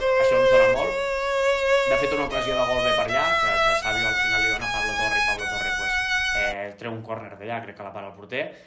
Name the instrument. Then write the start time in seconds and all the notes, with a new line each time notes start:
violin
0.00 C5
0.75 C#5
2.30 D#5
3.08 E5
3.81 F#5
4.61 G#5
5.38 F#5